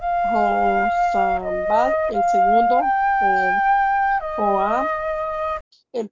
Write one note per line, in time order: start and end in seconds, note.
0.00 1.40 F5
1.41 2.11 D#5
2.12 2.81 F5
2.81 4.20 G5
4.20 5.59 D#5